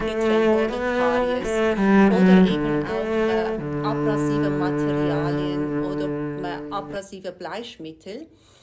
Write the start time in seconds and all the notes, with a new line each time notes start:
0.00 A3
0.69 B3
1.43 A3
1.77 G3
2.11 F#3
2.49 D3
2.87 A3
3.58 D3